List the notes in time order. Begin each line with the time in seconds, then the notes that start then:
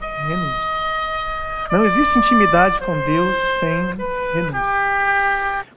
0.00 D#5
1.69 D5
2.80 C5
3.98 B4
4.52 G4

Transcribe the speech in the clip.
renúncia. Não existe intimidade com Deus sem renúncia.